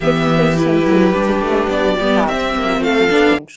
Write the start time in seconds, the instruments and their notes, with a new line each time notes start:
0.00 cello E3, viola B3, violin G4 E5
0.57 viola E4, violin B4
0.85 cello F#3
1.14 cello G3, viola D4
1.41 cello A3
1.67 cello B3, violin D5
1.99 cello G3, viola B3
2.27 cello C4, viola C4, violin E5
2.54 cello A#3
2.80 cello A3, violin A4 F5
3.10 cello B3, viola D4